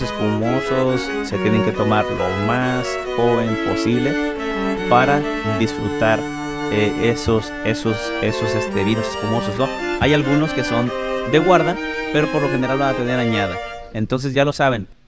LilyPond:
<<
  \new Staff \with { instrumentName = "violin" } { \time 4/4 \tempo 4 = 138 dis''4 e''4 fis''4 cis''4 | dis''4 e''4 fis''8 e''8 dis''4 | e''4 fis''4 e''4 fis''4 | e''4 fis''2.~ |
fis''2 g''4 a''4 | ais''2 a''4 g''8 f''8 | g''4 dis''4 f''4 g''4 | gis''4 g''4 f''2 | }
  \new Staff \with { instrumentName = "violin" } { \time 4/4 b'8 ais'8 gis'4 fis'8 gis'8 ais'4 | b'2 cis''4 b'4 | a'1~ | a'1~ |
a'2 d''4 c''4 | ais'8 c''8 d''4 dis''8 f''8 ais'8 c''8 | d''4 c''4. ais'4. | c''4 ais'8 c''8 d''2 | }
  \new Staff \with { instrumentName = "viola" } { \time 4/4 gis'8 fis'8 e'8 dis'8 cis'4 fis'4~ | fis'4 gis'4 fis'2 | e'4 d'4 cis'4 d'4~ | d'8 cis'8 d'2.~ |
d'2~ d'8 e'8 fis'4 | g'2~ g'8 f'8 dis'4 | d'4 g'4 f'4 dis'4~ | dis'8 f'8 g'8 gis'8 ais'2 | }
  \new Staff \with { instrumentName = "cello" } { \time 4/4 gis4 cis'8 b8 ais8 gis8 fis4 | b4 ais8 gis8 ais4 b4 | cis'4 d'4 a8 g8 fis8 g8 | a4 d2.~ |
d4 d'4 ais4 a4 | g8 a8 ais8 g8 c'8 d'8 dis'8 d'8 | c'8 b8 c'4 d'4 dis'4 | c'8 d'8 dis'4 ais2 | }
>>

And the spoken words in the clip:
espumosos se tienen que tomar lo más joven posible para disfrutar eh, esos, esos, esos este, vinos espumosos. Hay algunos que son de guarda, pero por lo general van a tener añada. Entonces ya lo saben,